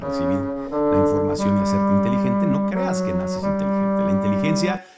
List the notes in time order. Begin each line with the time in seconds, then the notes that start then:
0.01 C#3
0.70 D3
1.37 G3
2.73 F#3
3.41 G3